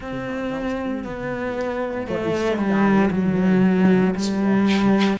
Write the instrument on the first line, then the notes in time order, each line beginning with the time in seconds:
cello
0.01 C4
1.03 B3
2.07 A3
2.57 G3
3.10 F#3
4.15 G3